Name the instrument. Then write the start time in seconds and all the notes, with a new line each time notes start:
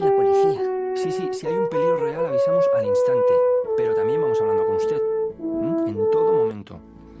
horn
0.00 G4
0.56 F#4
1.44 A#4
1.71 B4
1.98 A#4
2.15 B4
2.27 C#5
2.83 B4
3.65 A4
5.38 E4
5.94 A4